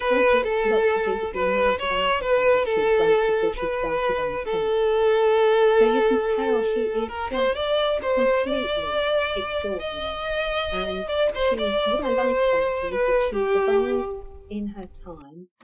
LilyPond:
\new Staff \with { instrumentName = "violin" } { \time 4/4 \tempo 4 = 135 b'4 a'2 b'4 | cis''4 b'4 a'2 | b'2 a'2~ | a'1 |
ais'8 c''8 d''4 c''4 d''4~ | d''2 dis''2~ | dis''4 d''8 c''8 d''4 c''4~ | c''4 b'4 g'2 | }